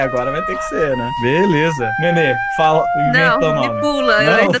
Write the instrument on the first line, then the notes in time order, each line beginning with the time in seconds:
flute
0.00 D#5
0.90 A#5
1.79 G5
2.69 F5
3.15 D#5
3.59 D5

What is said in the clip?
agora vai ter que ser, né? Beleza. Nenê, fala, não, o nome. me pula. Eu Não? ainda